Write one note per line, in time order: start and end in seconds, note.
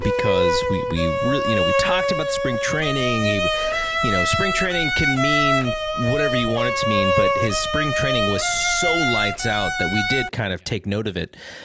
0.01 0.95 B4
0.95 2.81 C#5
2.81 3.72 D#5
3.72 4.66 E5
4.70 5.16 F#5
5.16 5.62 E5
5.64 6.56 D#5
6.56 7.49 C#5
7.49 8.40 D#5
8.40 9.34 F5
9.38 10.29 F#5